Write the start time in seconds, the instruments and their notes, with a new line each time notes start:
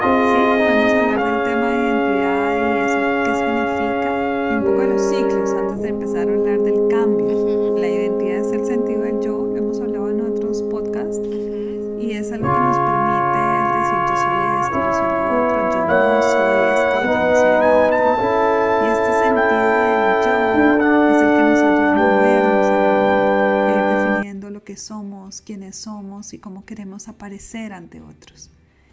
0.00 tuba C4, trombone F4, horn G#4, trumpet D#5
0.57 trombone D#4
1.16 trombone C#4, tuba C#4, trumpet F5
4.59 tuba G3, horn A#4, trumpet D#5
5.76 tuba G#3, trombone C4, horn G#4
12.41 tuba C#3, trombone F4, trumpet C#5
14.71 tuba C#4, trombone E4
15.29 tuba B3
15.87 tuba A#3, horn C#5, trumpet F#5
17.02 tuba B3, trombone D#4, horn B4
17.61 trumpet G#5
17.91 trumpet A5
18.18 tuba C#4, trombone E4, horn A4
19.36 trumpet G5
20.53 tuba D4
20.80 trombone D4, trumpet F#5
21.94 tuba G3, horn B4, trumpet G5